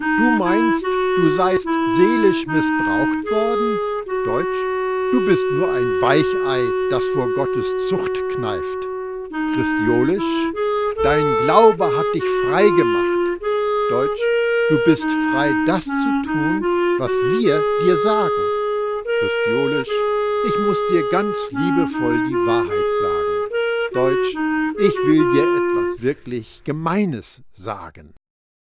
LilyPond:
\new Staff \with { instrumentName = "clarinet" } { \time 4/4 \tempo 4 = 74 dis'8 e'8 fis'4 e'4 dis'4 | gis'4 fis'2.~ | fis'2.~ fis'8 dis'8~ | dis'8 e'8 gis'8 a'4 gis'8 fis'8 f'8~ |
f'8 gis'4 ais'4 dis'4 cis'8 | dis'8 f'8 fis'8 gis'2 ais'8~ | ais'8 gis'2 cis'8 dis'8 f'8 | gis'4 ais'8 fis'8 dis'8 gis'16 fis'16 f'4 | }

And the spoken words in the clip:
du meinst, du seist seelisch missbraucht worden? Deutsch. Du bist nur ein Weichei, das vor Gottes Zucht kneift. Christiolisch. Dein Glaube hat dich frei gemacht. Deutsch. Du bist frei, das zu tun, was wir dir sagen. Christiolisch. Ich muss dir ganz liebevoll die Wahrheit sagen. Deutsch. Ich will dir etwas wirklich Gemeines sagen.